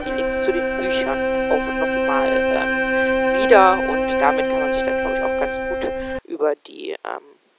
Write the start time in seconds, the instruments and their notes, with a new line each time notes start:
0.00 cello C4, trombone E4, clarinet C5, violin G5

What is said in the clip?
die Links zu den Büchern auch nochmal ähm, wieder und damit kann man sich dann, glaube ich, auch ganz gut über die ähm,